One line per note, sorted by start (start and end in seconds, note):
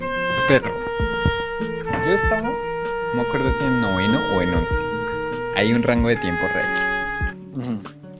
0.00 0.61 C5
0.61 1.84 A#4
1.85 2.42 A4
2.42 6.10 A#4
6.13 7.33 G#4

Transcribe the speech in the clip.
Pero. Yo estaba. No me acuerdo si en noveno o en once. Hay un rango de tiempo. Ujú.